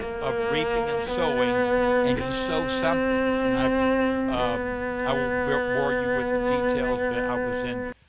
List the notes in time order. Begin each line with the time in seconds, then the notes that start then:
0.00 A#3
1.07 B3
2.19 C4
4.38 B3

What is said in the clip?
of reaping and sowing, and you sow something. And I, um, I won't bore you with the details, but I was in